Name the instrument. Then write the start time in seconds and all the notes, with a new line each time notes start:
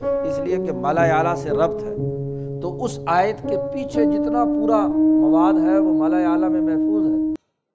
tuba
0.01 C#4
0.49 F#3
0.97 C#3
1.48 G#3
1.97 C#3
3.43 C#4
3.94 D4
4.90 D#4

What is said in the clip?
اس لیے کہ مالا اعلیٰ سے ربط ہے۔ تو اس آیت کے پیچھے جتنا پورا مواد ہے، وہ مالا اعلیٰ میں محفوظ ہے۔